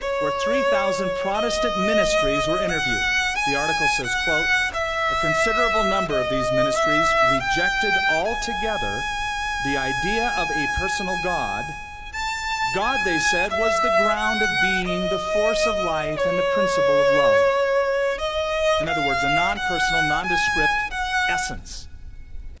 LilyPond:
\new Staff \with { instrumentName = "violin" } { \time 4/4 \tempo 4 = 89 cis''2 dis''2 | fis''4 gis''4 fis''4 e''4~ | e''4 dis''4 e''4 g''4~ | g''16 gis''2.~ gis''8.~ |
gis''2 a''4 gis''4 | e''4 fis''4 dis''2 | cis''2. dis''4 | f''4 fis''4 gis''4 fis''4 | }